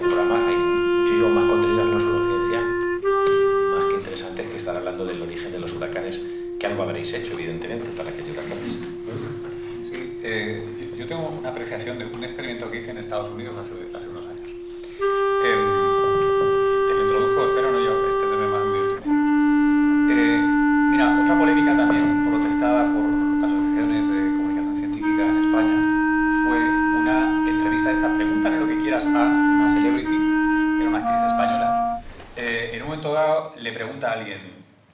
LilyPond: \new Staff \with { instrumentName = "clarinet" } { \time 4/4 \tempo 4 = 60 f'2. g'4 | f'1~ | f'1~ | f'2. g'4~ |
g'2. d'4~ | d'1~ | d'4 dis'2.~ | dis'4 d'4 dis'4 ais4 | }